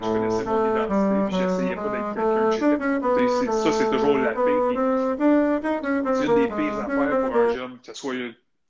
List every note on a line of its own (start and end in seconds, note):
0.00 0.42 A2
0.45 0.88 A3
0.88 1.30 G3
1.30 1.73 F#3
1.75 2.15 G#3
2.15 2.58 A3
2.60 2.78 D4
2.78 3.00 C#4
3.01 3.44 B3
3.46 4.32 A3
4.34 4.74 B3
4.74 5.17 C4
5.18 5.61 D4
5.62 5.82 D#4
5.82 6.03 C#4
6.04 6.25 C4
6.26 6.48 A#3
6.49 6.86 G#3
6.86 7.08 C#4
7.10 7.31 C4
7.32 7.54 A#3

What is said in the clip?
Je connaissais mon identité, puis j'essayais pas d'être quelqu'un que j'étais pas. ça, c'est toujours la paix, puis c'est une des pires affaires pour un jeune, que ce soit